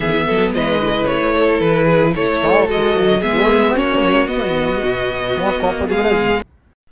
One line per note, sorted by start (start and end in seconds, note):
0.00 0.26 E3
0.00 0.79 B3
0.00 0.26 G#4
0.00 0.52 E5
0.26 0.51 F#3
0.26 0.53 A4
0.51 1.04 G#3
0.51 1.34 B4
0.51 1.06 D#5
0.80 2.67 E4
1.06 1.60 A3
1.06 1.60 C#5
1.34 1.84 A4
1.60 2.13 E3
1.60 2.14 B4
1.84 2.11 G#4
2.15 2.69 A3
2.15 3.20 A4
2.15 2.68 C#5
2.67 2.96 G#3
2.67 3.21 F#4
2.67 3.22 D#5
2.97 3.23 F#3
3.20 3.74 G#3
3.20 3.74 B3
3.20 3.72 G#4
3.20 3.75 E5
3.72 4.27 A#3
3.72 4.27 C#4
3.72 5.86 F#4
3.72 4.27 C#5
4.27 4.81 B3
4.27 6.42 B3
4.27 5.88 D#5
4.84 5.37 B2
5.37 5.60 B3
5.60 5.87 A#3
5.87 6.42 G#3
5.87 6.40 G#4
5.87 6.42 F5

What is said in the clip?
meio de férias aí, com desfalques, com retornos, mas também sonhando com a Copa do Brasil.